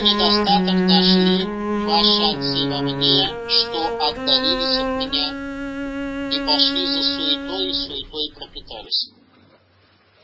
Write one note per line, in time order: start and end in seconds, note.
0.00 0.46 G#3
0.47 1.40 F#3
1.41 2.32 G#3
2.32 3.24 C#3
3.26 4.15 A#3
4.15 5.08 C4
5.08 7.85 C#4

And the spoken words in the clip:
недостаток нашли ваши отцы во мне, что отдалились от меня и пошли за суетой, и суетой пропитались.